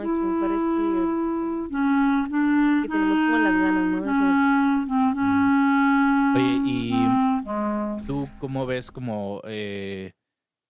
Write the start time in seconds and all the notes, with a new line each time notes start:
0.00 E4
1.70 C#4
2.28 D4
2.87 D#4
4.02 C#4
4.86 C4
5.12 C#4
6.87 C4
7.42 G#3